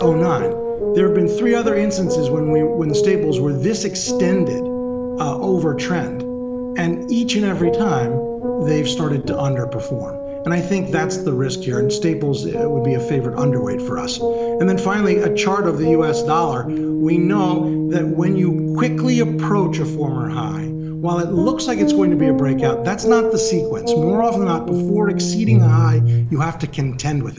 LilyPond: \new Staff \with { instrumentName = "tuba" } { \time 4/4 \tempo 4 = 73 b8 ais8 gis4 cis'8 b8 ais8 gis8 | fis4 b2.~ | b4~ b16 ais4 b4 cis'8.~ | cis'4~ cis'16 fis4 gis4 ais8.~ |
ais16 b4 ais4 gis4 ais8.~ | ais16 dis2.~ dis8.~ | dis2 dis'8 d'8 c'8 ais8 | a4 ais4 f4 ais,4 | }